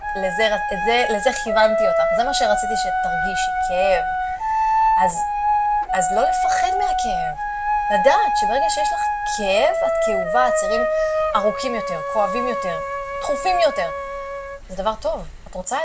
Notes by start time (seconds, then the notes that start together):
0.00 G#5
1.46 E5
2.18 F#5
4.38 A5
5.12 G#5
5.86 F#5
7.31 G#5
9.51 E5
10.24 D#5
11.32 C#5